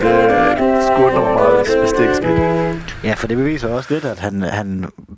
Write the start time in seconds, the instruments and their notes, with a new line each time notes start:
0.00 tuba A3, cello C4, flute C5 F5
0.27 tuba B3, cello D4, flute D5
0.55 tuba C4, cello C4, flute G4 E5
1.11 tuba F#3, flute A4 D5
1.36 tuba G#3, cello B3, flute B4
1.63 tuba A3, cello C4, flute E4 C5
1.93 cello D4, flute F#4
2.20 tuba E3, cello E4, flute G#4 B4